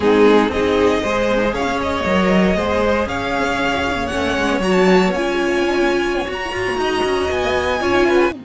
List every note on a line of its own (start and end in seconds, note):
0.00 0.48 G#3
0.00 0.49 C4
0.00 0.52 D#4
0.00 0.51 G#4
0.48 1.00 C4
0.48 1.02 G#4
0.48 1.53 D#5
0.55 1.04 D#4
1.02 1.53 G#3
1.02 2.06 G#4
1.02 1.54 C5
1.53 2.04 C#4
1.53 2.56 C#5
1.53 1.79 F5
1.82 3.08 D#5
2.05 2.56 F#3
2.05 2.57 A#4
2.56 3.06 G#3
2.56 4.11 G#4
2.56 3.08 C5
3.06 4.08 C#4
3.06 6.80 C#5
3.06 4.07 F5
4.07 4.36 A3
4.07 4.61 C#4
4.07 4.58 F#5
4.36 4.59 G#3
4.59 5.10 F#3
4.59 5.12 F#4
4.59 4.72 A#5
4.72 5.10 A5
5.10 6.26 C#4
5.10 6.24 F4
5.10 6.29 G#5
6.24 7.78 F#4
6.24 6.52 F#4
6.32 7.30 A#5
6.52 6.77 F4
6.77 7.03 D#4
6.77 7.81 D#5
7.03 7.29 C#4
7.30 7.81 B3
7.30 8.32 G#5
7.80 8.32 C#4
7.80 8.32 F4
7.80 8.07 C#5
8.07 8.32 B4